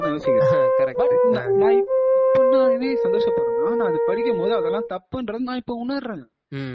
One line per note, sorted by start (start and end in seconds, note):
0.00 0.22 D5
0.23 0.94 C5
0.94 1.41 B4
1.44 1.86 G4
1.86 2.80 C5
2.81 4.92 A#4